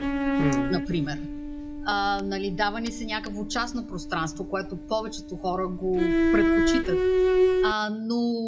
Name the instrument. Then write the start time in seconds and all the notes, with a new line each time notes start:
viola
0.00 C#4
0.84 D4
5.97 E4
6.85 F#4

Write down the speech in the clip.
Mm. Например. А, нали, дава ни се някакво частно пространство, което повечето хора го предпочитат. А, но